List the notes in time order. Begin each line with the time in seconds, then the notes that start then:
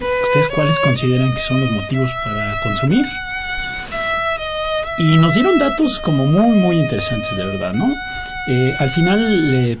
0.00 B4
0.49 C#5
0.95 D#5
1.93 E5
2.89 F#5
3.91 E5
4.37 D#5
4.84 E5
5.82 D#5
7.73 F#5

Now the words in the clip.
¿ustedes cuáles consideran que son los motivos para consumir? Y nos dieron datos como muy, muy interesantes, de verdad, ¿no? Eh, al final eh,